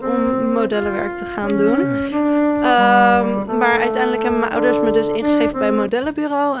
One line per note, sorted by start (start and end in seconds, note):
0.00 0.69 C4
0.71 1.40 F4
1.42 2.10 C#4
2.10 2.77 D4
2.77 3.46 G3
3.46 4.50 A3
4.51 5.20 D3
5.20 5.53 D4
5.53 5.87 C4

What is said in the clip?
om modellenwerk te gaan doen. Ehm, maar uiteindelijk hebben mijn ouders me dus ingeschreven bij een modellenbureau.